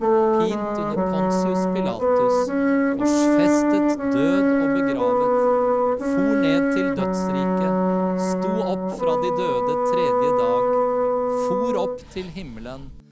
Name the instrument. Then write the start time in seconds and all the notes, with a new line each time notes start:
bassoon
0.00 A3
0.48 G#3
0.95 F#3
1.98 B3
2.45 C#4
2.98 D4
3.97 C#4
4.97 B3
5.98 C#4
6.96 F#3
8.97 B3